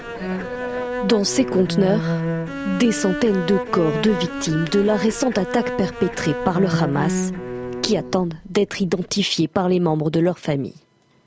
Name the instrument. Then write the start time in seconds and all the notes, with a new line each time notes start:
cello
0.00 A#3
0.19 F#3
0.41 B3
1.24 B2
1.66 E3
2.47 C#4
2.85 D4
3.28 B3
3.67 A3
4.07 B3
4.27 C#4
4.49 D4
4.69 C#4
4.86 B3
5.11 A#3
5.33 B3
5.92 A#3
6.14 B3
6.52 E3
6.93 F#3
7.36 B2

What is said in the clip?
Dans ces conteneurs, des centaines de corps de victimes de la récente attaque perpétrée par le Hamas qui attendent d'être identifiés par les membres de leur famille.